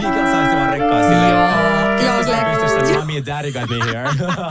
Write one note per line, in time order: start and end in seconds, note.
0.00 0.77 C#4
0.00 0.75 E4
0.00 0.75 E5
0.00 0.77 G5
0.75 1.49 D4
0.75 1.50 A4
0.75 2.28 D5
0.75 1.50 F5
1.49 2.24 G3
1.49 2.26 A#4
1.49 3.00 E5
2.25 3.00 A3
2.25 2.63 A4
2.25 3.00 C#5
2.67 3.00 G4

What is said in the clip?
Miikkel saisi vaan rekkaa silleen, Joo. että Joo, silleen- pystyssä, että mommy and daddy got me here.